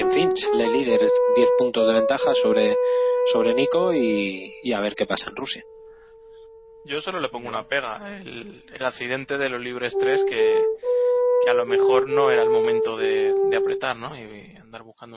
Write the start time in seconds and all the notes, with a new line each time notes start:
0.00 F#4
0.42 G#4
0.63 A#4
0.87 B4
1.74 C#5
2.19 B4
4.34 A4
9.91 G4
10.36 A4
10.82 B4
11.67 G4
12.08 A4
12.97 G4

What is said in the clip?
en fin, sale líder 10 puntos de ventaja sobre, sobre Nico y, y, a ver qué pasa en Rusia. Yo solo le pongo una pega. El, el accidente de los libres 3 que, que a lo mejor no era el momento de, de apretar, ¿no? Y andar buscando